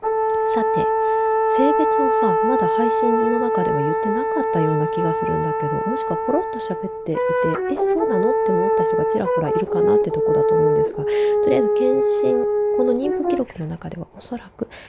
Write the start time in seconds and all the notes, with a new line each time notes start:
0.02 A4
7.13 B4
7.55 F#4
7.77 G4
7.98 A4
9.24 B4
9.45 A4
9.66 G#4
10.08 A4
10.92 G#4
13.02 F#4
13.23 F4